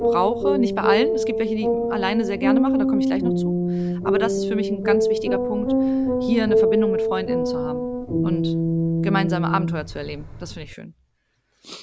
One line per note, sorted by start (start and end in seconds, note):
0.00 0.41 A#3
0.41 0.81 G3
0.81 1.61 A3
1.61 2.41 A#3
2.41 3.20 C4
3.20 4.01 F3
4.03 4.84 G3
4.84 5.24 A3
5.26 5.65 B3
5.65 6.06 C4
6.06 6.46 B3
6.46 7.26 A3
7.26 8.07 B3
8.10 9.72 E3